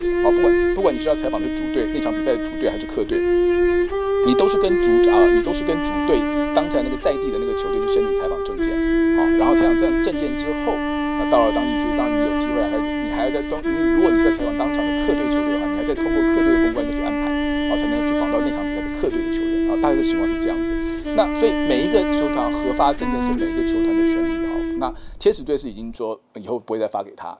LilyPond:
\new Staff \with { instrumentName = "viola" } { \time 4/4 \tempo 4 = 77 f'4 dis'2. | f'4 g'4 f'4 d'4~ | d'4 g'2 e'4~ | e'4 d'2.~ |
d'4. e'4 d'4.~ | d'8 e'4 d'2~ d'8~ | d'8 e'2~ e'8 d'4~ | d'4. b8 e'2 | }